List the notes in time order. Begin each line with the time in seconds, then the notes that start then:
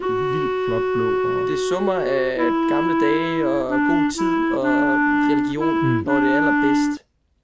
0.00 F#4
2.35 E4
3.66 D4
4.14 E4
4.59 D4
5.56 E4
6.03 D4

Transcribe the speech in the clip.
vildt flot blå. Og, Det summer af gamle dage og god tid og religion, mm. når det er allerbedst.